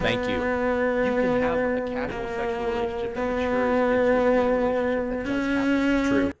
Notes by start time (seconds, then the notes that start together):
0.00 B3
2.11 A#3
3.15 B3
5.25 C#4